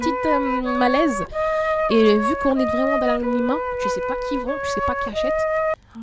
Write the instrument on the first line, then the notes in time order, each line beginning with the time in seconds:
flute
0.00 B4
0.63 C#5
1.31 D#5
1.89 C#5
2.54 D#5
3.21 B4
4.46 C#5
5.12 D#5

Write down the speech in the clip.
petit euh, malaise et vu qu'on est vraiment dans l'anonymat tu sais pas qui vend tu sais pas qui achète